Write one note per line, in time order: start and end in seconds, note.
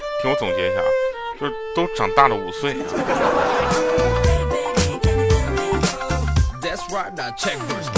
0.00 0.45 D5
0.45 1.12 C5
1.12 1.35 A#4
1.38 3.17 A4
3.17 4.98 B4
4.98 5.44 A4
5.48 5.93 G4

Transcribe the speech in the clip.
听我总结一下啊，就是都长大了五岁啊。